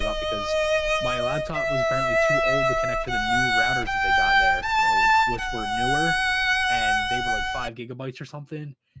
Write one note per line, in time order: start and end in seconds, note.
0.00 1.49 D#5
1.53 3.07 E5
3.07 3.84 F#5
3.86 4.62 G5
4.62 5.38 A5
5.38 7.69 F#5